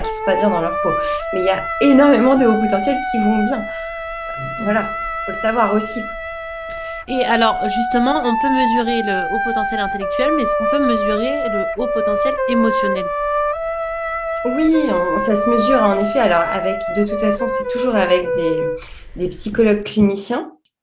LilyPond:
\new Staff \with { instrumentName = "flute" } { \time 4/4 \tempo 4 = 102 a'4 d''4 e''2 | fis''2 e''2~ | e''1 | fis''2 a''4 g''4~ |
g''4 d''2 e''4 | d''4 c''4 d''4 e''4~ | e''4 c''4 d''4 e''4~ | e''4 d''8 c''8 b'8 c''8 b'4 | }